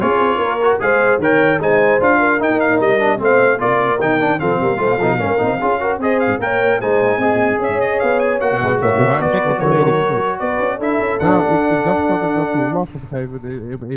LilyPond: <<
  \new Staff \with { instrumentName = "trumpet" } { \time 4/4 \tempo 4 = 150 cis''2 f''4 g''4 | gis''4 f''4 g''8 f''8 dis''4 | f''4 d''4 g''4 f''4~ | f''2. dis''8 f''8 |
g''4 gis''2 e''8 dis''8 | f''8 gis''8 fis''4 e''4 d''4 | cis''2 d''4 e''4 | fis''1 | }
  \new Staff \with { instrumentName = "horn" } { \time 4/4 gis'4 ais'4 c''4 cis''4 | c''4. ais'2~ ais'8 | c''4 ais'2 a'8 ais'8 | c''8 a'8 ais'4 gis'8 ais'8 c''4 |
cis''4 c''4 dis''4 cis''4~ | cis''4. b'8 cis''4 b'4 | ais'2 b'4 a'4~ | a'1 | }
  \new Staff \with { instrumentName = "trombone" } { \time 4/4 f'4. fis'8 gis'4 ais'4 | dis'4 f'4 dis'4. d'8 | c'4 f'4 dis'8 d'8 c'4 | f'8 dis'8 cis'8 dis'8 f'8 fis'8 gis'4 |
ais'4 dis'4 gis'2~ | gis'4 fis'2.~ | fis'2. e'4 | d'1 | }
  \new Staff \with { instrumentName = "tuba" } { \time 4/4 cis'8 c'8 ais4 gis4 dis4 | gis4 d'4 dis'4 g4 | a4 ais4 dis4 f8 g8 | a8 f8 ais8 c'8 cis'4 c'4 |
ais4 gis4 c'4 cis'4 | b4 ais8 gis8 ais4 b4 | fis2 b8 cis'8 d'8 cis'8 | d'1 | }
>>